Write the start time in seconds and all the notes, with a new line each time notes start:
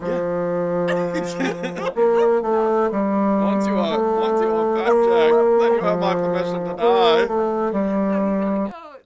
0.00 F3
1.95 A#3
2.42 A3
2.91 G3
3.88 A3
4.84 A#3
5.80 F3
6.80 A#3
7.27 A3
7.72 G3